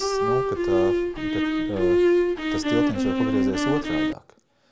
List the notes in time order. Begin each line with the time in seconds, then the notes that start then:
0.00 G4
0.55 F4
1.16 D#4
1.77 F4
2.37 D#4
2.63 D4
2.93 C4
3.53 D4
3.84 D#4